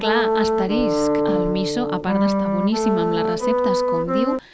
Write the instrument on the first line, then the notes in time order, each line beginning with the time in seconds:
bassoon
0.00 A3
0.66 D3
2.06 G3
2.71 A3
3.38 B3
4.06 C4